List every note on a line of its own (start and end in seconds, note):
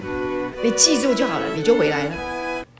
0.00 0.53 B2
0.00 0.53 D4
0.00 0.54 F#4
0.00 0.53 B4
0.53 1.06 B3
0.53 1.06 F#4
0.53 1.32 B4
0.53 1.07 D5
1.06 1.59 C#4
1.06 1.59 E4
1.06 1.60 E5
1.32 2.11 A4
1.60 1.85 D4
1.60 2.11 D4
1.60 2.10 F#5
1.85 2.11 C#4
2.10 2.64 B3
2.10 2.64 E4
2.10 2.64 B4
2.10 2.63 G#5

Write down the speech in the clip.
你记住就好了，你就回来了。